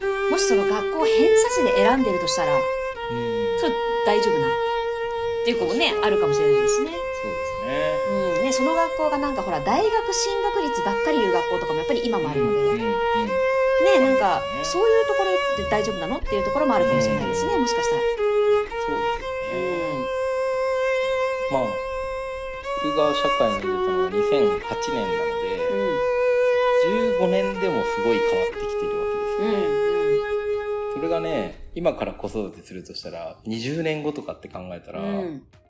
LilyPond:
\new Staff \with { instrumentName = "violin" } { \time 4/4 \tempo 4 = 61 g'4 a'8 b'8 c''4 ais'4~ | ais'2 gis'4 c''4~ | c''2 ais'2~ | ais'8 gis'8 ais'8 c''4 cis''4.~ |
cis''8 c''4 ais'4 gis'8 ais'8 c''8~ | c''2. cis''4 | fis'8 gis'8 ais'4 b'2 | ais'4 gis'2. | }